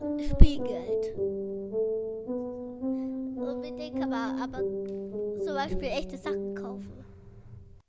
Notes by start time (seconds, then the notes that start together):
0.00 D4
0.27 C#4
0.58 B3
0.85 A3
1.16 G3
1.71 A3
2.26 B3
2.80 C4
3.36 B3
3.92 C4
4.56 G3
5.11 G#3
5.36 G3
5.68 F#3
6.23 G3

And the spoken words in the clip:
Spielgeld. Und mit denen kann man aber zum Beispiel echte Sachen kaufen.